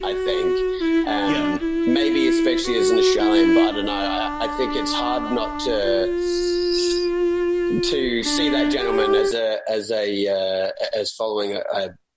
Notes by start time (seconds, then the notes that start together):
0.00 F#4
0.80 E4
1.05 D4
1.60 E4
2.64 F#4
3.19 E4
3.69 D4
5.82 F4
8.24 D4
8.78 G4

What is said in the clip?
I think, um, yeah. maybe especially as an Australian, but I don't know. I, I think it's hard not to to see that gentleman as a as a uh, as following a, a